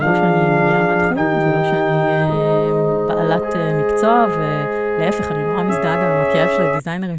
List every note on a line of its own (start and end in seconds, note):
0.00 1.15 F3
0.00 1.14 D4
0.00 1.15 G#4
0.00 1.13 F5
1.14 2.28 D#3
1.14 3.41 D#4
1.14 2.28 G4
1.14 2.28 G5
2.28 5.67 G#3
2.28 5.68 C5
2.28 5.68 D#5
3.43 6.80 G#4
5.67 6.80 C#4
5.67 6.80 C#5
5.67 6.80 E5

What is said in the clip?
לא שאני מגיעה מהתחום, זה לא שאני אה, בעלת אה, מקצוע, ולהפך, אני נורא מזדהה גם עם הכאב של הדיזיינרים,